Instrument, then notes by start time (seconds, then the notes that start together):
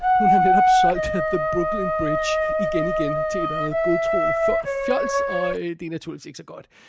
flute
0.00 F#5
0.94 D#5
3.70 E5
4.64 C#5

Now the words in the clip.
Hun har netop solgt øh, The Brooklyn Bridge igen igen til et eller andet godtroende fjols, og øh, det er naturligvis ikke så godt.